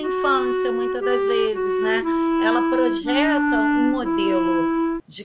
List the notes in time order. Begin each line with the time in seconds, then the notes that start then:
0.00 F#4
0.99 G4
1.52 F#4
2.01 E4
3.02 D4
4.01 E4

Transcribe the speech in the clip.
infância, muitas das vezes. Né? Ela projeta um modelo de